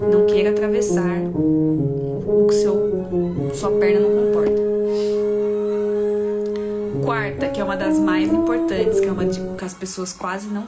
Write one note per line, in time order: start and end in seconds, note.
0.00 0.88 G#3
0.88 1.33 F3
1.34 1.77 D#3
1.77 2.21 C#3
2.26 2.90 G#3
2.90 3.11 F#3
3.11 3.33 F3
3.36 3.59 C#3
3.61 6.93 G#3
6.93 7.37 C#3
7.38 7.81 C#4
7.81 8.26 D#4
8.27 8.72 E4
8.76 8.91 A3
8.91 9.14 G3
9.19 9.60 F#3